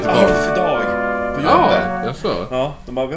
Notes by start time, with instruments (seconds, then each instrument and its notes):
0.00 bassoon D3, clarinet A3, oboe F#4, flute D5
0.72 bassoon B2, clarinet G#3, oboe F4
1.43 bassoon F#3, clarinet A#3, oboe F#4, flute C#5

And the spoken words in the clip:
tillbaka. Alf idag. På Ja, jobbet. jag så. Ja, de bara, vi